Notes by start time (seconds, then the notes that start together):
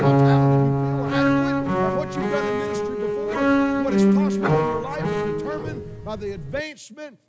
0.00 C#3
1.10 C#4
1.67 F#3
2.21 G#3
3.34 C#4
3.88 G3
4.48 D#3
5.03 G#3